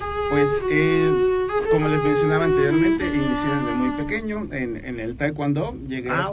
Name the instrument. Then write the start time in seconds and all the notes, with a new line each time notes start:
viola
0.00 G#4
0.60 F#4
1.49 G#4
1.65 A4
1.79 G#4
2.39 F#4
2.69 E4
2.99 D4